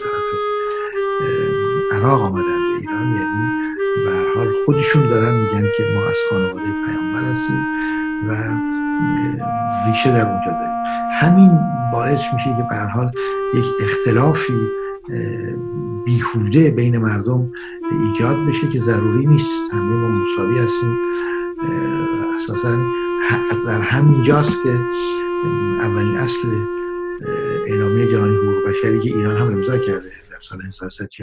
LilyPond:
\new Staff \with { instrumentName = "clarinet" } { \time 4/4 \tempo 4 = 64 gis'4 g'4. f'8 dis'4 | g'4 a'4 ais'4 dis'4~ | dis'4 d'4 ais2~ | ais2 g'2 |
f'2. e'4 | f'8 e'8 f'2 e'4 | f'4. e'8 f'2~ | f'4 gis'8 g'4. gis'8 g'8 | }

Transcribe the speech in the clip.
طرف عراق آمدن به ایران. یعنی به حال خودشون دارن میگن که ما از خانواده پیامبر هستیم و ریشه در اونجا داریم. همین باعث میشه که به حال یک اختلافی بیهوده بین مردم ایجاد بشه که ضروری نیست. همه ما مساوی هستیم. اساسا در همین جاست که اولین اصل اعلامیه جهانی حقوق بشری که ایران هم امضا کرده در سال